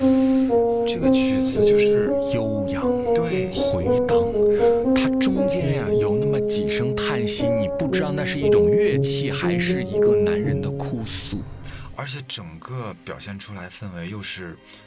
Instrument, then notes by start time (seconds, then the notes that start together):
tuba
0.00 C4
0.49 A#3
1.01 C4
1.55 G#3
2.06 C#4
2.82 B3
3.05 A#3
3.30 F#3
3.56 C#4
3.85 B3
4.08 A#3
4.33 G#3
4.59 A#3
4.84 C4
5.36 C#4
5.60 C#3
5.85 G#3
7.39 C#4
7.90 F#3
8.41 G#3
8.91 C#3
9.42 F3
9.67 F#3
9.92 G#3
10.44 C#3